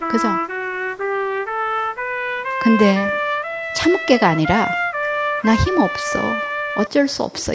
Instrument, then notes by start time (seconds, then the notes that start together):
trumpet
0.00 E4
0.48 F#4
0.99 G4
1.46 A4
1.96 B4
2.44 C5
2.95 D5
3.43 E5
4.43 F5
4.92 D5
5.43 C5
5.65 D5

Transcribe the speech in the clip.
그죠? 근데 참먹게가 아니라 나 힘 없어. 어쩔 수 없어.